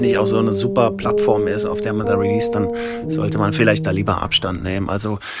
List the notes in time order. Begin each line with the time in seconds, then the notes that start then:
0.00 G3
1.02 G#3
2.03 A#3
3.02 D#3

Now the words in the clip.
nicht auch so eine super Plattform ist, auf der man da release, dann sollte man vielleicht da lieber Abstand nehmen. Also